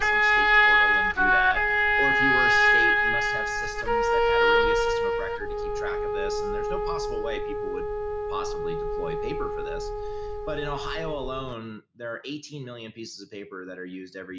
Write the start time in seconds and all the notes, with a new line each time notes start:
0.00 G#4
1.16 F#4
1.54 G#4
3.86 A#4
5.38 G#4